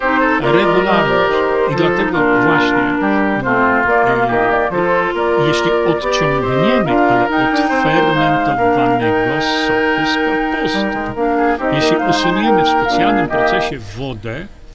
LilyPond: <<
  \new Staff \with { instrumentName = "flute" } { \time 4/4 \tempo 4 = 140 c''4 d''4 dis''8 d''8 c''4~ | c''4 ais'2. | c''4 d''8 dis''16 f''16 dis''8 d''8 c''4 | d''2. dis''4 |
f''4 g''2 f''4~ | f''4 g''2.~ | g''2 f''4 dis''4 | f''8 g''16 gis''16 g''4 f''4 dis''4 | }
  \new Staff \with { instrumentName = "oboe" } { \time 4/4 g'8 a'8 ais'2. | a'4 f'2 g'4 | f'2 g'4 a'4 | ais'2 d''4 c''4 |
ais'2 c''2 | ais'1~ | ais'2~ ais'8 gis'8 g'4 | c''4 ais'4. gis'8 g'4 | }
  \new Staff \with { instrumentName = "clarinet" } { \time 4/4 dis'4 f'4 g'2 | f'8 dis'8 d'2. | c'4 ais2 f'4~ | f'2 g'2 |
f'4 dis'2. | d'4 dis'2.~ | dis'2 d'4 dis'4~ | dis'2 d'4 ais4 | }
  \new Staff \with { instrumentName = "bassoon" } { \time 4/4 c'4 ais8 gis8 g8 f8 dis4 | f4 ais,2 g4 | a4 ais4 dis4 f4 | ais2 b4 c'4 |
d'4 dis'8 d'8 c'8 ais8 gis4 | ais4 dis2.~ | dis4 g8 gis8 ais4 c'8 ais8 | gis4 ais4 ais,4 dis4 | }
>>